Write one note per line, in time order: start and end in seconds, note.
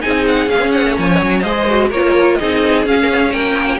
0.00 0.47 C4
0.00 0.47 D#4
0.00 0.96 G#4
0.00 0.25 G#5
0.27 0.49 F#5
0.47 0.94 C#4
0.47 1.44 C#4
0.47 0.72 F5
0.72 0.95 F#5
0.96 1.21 F3
0.96 1.41 C#5
0.96 1.40 G#5
1.22 1.43 F#3
1.40 1.90 G#3
1.40 1.68 G#4
1.40 1.88 C5
1.40 1.88 D#5
1.68 1.92 F#4
1.90 2.37 A#3
1.90 2.40 F4
1.90 2.37 A#4
1.90 2.37 C#5
2.37 2.86 C4
2.37 2.84 D#4
2.37 3.32 G#4
2.37 2.84 D#5
2.84 3.78 C#4
2.84 3.32 C#4
2.84 3.33 F5
3.32 3.78 A#3
3.32 3.78 A#4
3.32 3.78 G5